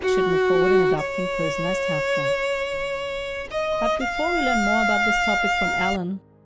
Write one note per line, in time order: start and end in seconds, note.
0.02 0.97 F#4
0.97 3.47 C#5
3.50 4.00 D#5
4.00 5.96 F5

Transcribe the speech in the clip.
should move forward in adopting personalized healthcare. But before we learn more about this topic from Alan,